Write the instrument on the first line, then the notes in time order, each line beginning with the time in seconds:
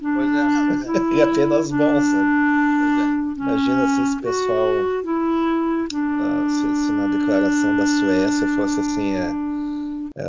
clarinet
0.00 D4
0.84 E4
1.68 D4
3.36 C#4
4.22 F#4
5.03 E4
5.90 D4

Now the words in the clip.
Pois é, pois é. ele é apenas bom, sabe? Pois é. Imagina assim, esse pessoal. Uh, se, se, na declaração da Suécia fosse assim, é, é